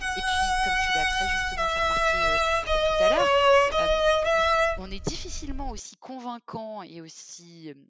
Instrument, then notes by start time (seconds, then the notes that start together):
violin
0.00 F#5
1.57 E5
2.66 D#5
3.17 C#5
3.71 D#5
4.24 E5